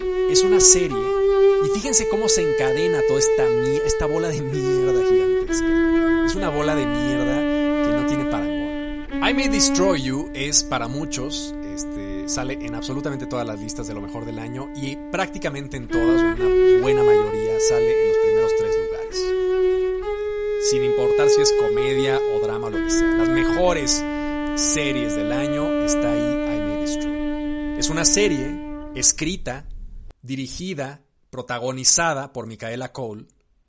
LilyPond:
\new Staff \with { instrumentName = "viola" } { \time 4/4 \tempo 4 = 66 fis'4 g'4 a'2~ | a'4 fis'4 e'4 d'4~ | d'2 cis'4 d'4~ | d'1~ |
d'4. e'8 fis'8 gis'8 a'4~ | a'4 fis'4 gis'2~ | gis'4 e'4 d'2~ | d'1 | }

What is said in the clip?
es una serie y fíjense cómo se encadena toda esta, esta bola de mierda gigantesca. Es una bola de mierda que no tiene parangón. I May Destroy You es para muchos, este, sale en absolutamente todas las listas de lo mejor del año y prácticamente en todas o en una buena mayoría sale en los primeros tres lugares. Sin importar si es comedia o drama o lo que sea. Las mejores series del año está ahí I May Destroy You. Es una serie escrita, dirigida, protagonizada por Micaela Cole,